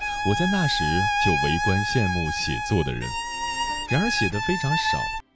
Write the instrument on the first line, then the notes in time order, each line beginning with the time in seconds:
violin
0.00 G#5
3.00 A#5
3.88 G#5
4.33 A5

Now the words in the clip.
我在那时就围观羡慕写作的人，然而写的非常少，